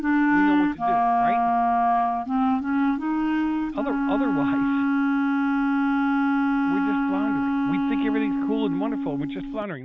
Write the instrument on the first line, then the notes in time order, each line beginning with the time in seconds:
clarinet
0.00 D4
0.77 A#3
2.25 C4
2.60 C#4
2.97 D#4
3.73 C#4